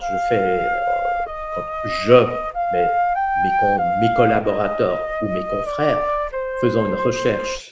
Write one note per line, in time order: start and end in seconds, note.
0.00 1.26 F5
1.26 2.52 D#5
2.53 3.15 F5
3.15 3.77 G5
3.77 4.40 F5
4.42 5.65 D#5
5.65 6.28 D5
6.31 7.58 C5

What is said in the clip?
je fais, euh, quand je, mais mes, mes collaborateurs ou mes confrères, faisons une recherche